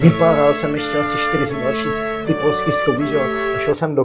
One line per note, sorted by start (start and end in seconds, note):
0.00 0.74 A3
0.00 3.01 A4
0.00 0.75 C#5
0.00 0.75 E5
0.74 1.49 D4
0.74 1.48 D5
0.74 1.51 F5
1.48 2.25 A3
1.48 2.23 C#5
1.48 2.25 E5
2.25 3.00 F#3
2.25 2.98 D5
2.25 2.99 D5
2.98 3.74 A3
2.98 3.74 G4
2.98 3.74 C#5
2.98 3.73 E5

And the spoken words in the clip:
vypáral jsem ještě asi 4 další ty polský skoby, že jo, a šel jsem do